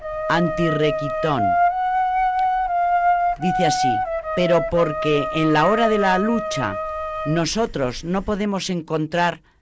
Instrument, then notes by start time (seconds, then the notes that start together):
flute
0.00 D#5
1.35 F5
1.69 F#5
2.67 F5
3.39 F#5
4.04 E5
4.22 D#5
4.38 E5
4.73 D#5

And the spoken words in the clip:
Antirrequitón. Dice así, pero porque en la hora de la lucha nosotros no podemos encontrar